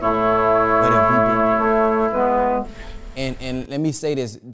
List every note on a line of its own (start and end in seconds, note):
0.00 1.57 A2
0.00 2.09 A3
0.00 2.61 E4
0.00 2.09 C#5
1.58 2.10 A3
2.12 2.64 G#3
2.12 2.65 B3
2.12 2.64 B4